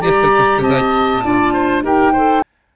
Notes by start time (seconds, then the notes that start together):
0.00 G3 G4 D5 A#5
0.60 C4 D#5 A5
1.24 D4 F4 D5
1.53 C5
1.82 D#4 G4 A#4 G5
2.12 A4 C5